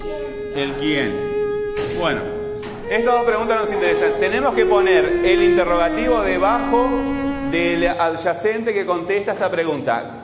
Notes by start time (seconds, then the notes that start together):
0.00 G#4
2.83 A#4
3.41 G#4
4.51 F#4
5.08 F4
5.66 D#4
6.23 C#4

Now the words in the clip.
El quién. Bueno, estas dos preguntas nos interesan. Tenemos que poner el interrogativo debajo del adyacente que contesta esta pregunta.